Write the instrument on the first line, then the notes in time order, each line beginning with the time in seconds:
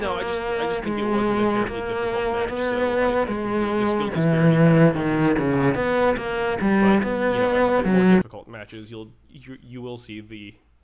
cello
0.00 A#3
0.84 G#3
1.67 A#3
2.48 B3
3.27 G#3
4.15 E3
4.94 D#3
5.38 C#3
5.75 B3
6.16 A#3
6.61 G3
7.02 B3
7.84 F#3